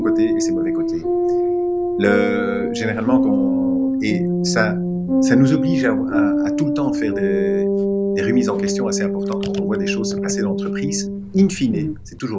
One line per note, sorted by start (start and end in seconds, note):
0.00 1.02 E4
1.03 2.04 F4
2.04 3.04 A#3
3.04 4.06 C4
4.08 5.07 F3
5.07 6.09 C4
6.11 7.10 D4
7.10 11.17 G3